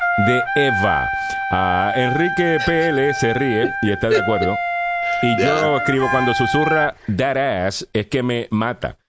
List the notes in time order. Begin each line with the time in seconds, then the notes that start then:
0.00 F5
0.45 G5
4.13 F5
5.98 G5